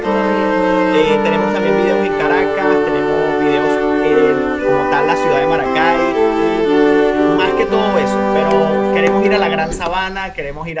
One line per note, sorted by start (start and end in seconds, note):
0.00 0.54 G3
0.00 1.04 D#4
0.00 1.53 A4
0.00 1.04 C5
0.54 1.05 F#3
1.05 2.07 G3
1.05 5.63 D4
1.05 2.06 A#4
1.59 2.58 G4
2.07 3.60 D3
2.07 4.58 A4
2.58 4.59 F#4
3.60 4.10 D4
4.10 4.58 C4
4.58 5.59 B3
4.58 6.62 G4
4.58 5.60 B4
5.61 6.12 C4
5.61 6.64 E4
5.61 6.13 C5
6.13 6.65 A3
6.13 7.15 A4
6.64 7.40 D4
6.64 7.13 D4
6.64 7.64 F#4
7.13 7.64 D3
7.13 9.70 G4
7.44 7.67 C4
7.64 9.71 G3
7.64 9.71 B3
7.64 9.68 G4